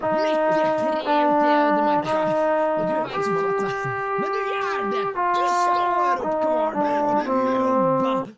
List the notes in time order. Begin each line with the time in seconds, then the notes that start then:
0.01 D#4
1.04 D4
2.05 D#4
3.13 G4
5.15 F4
6.23 D#4
6.73 D4
7.24 C4